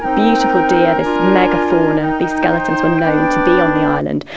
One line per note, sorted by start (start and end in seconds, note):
0.00 1.02 C4
0.00 1.01 D#4
0.00 2.50 A#4
0.00 0.98 G5
0.98 2.00 D4
0.98 1.98 F4
0.98 1.98 G#5
1.98 2.98 D#4
1.98 3.00 D#4
1.98 4.01 G5
2.51 3.01 C5
3.03 4.01 B3
3.03 4.01 D4
3.03 4.01 D5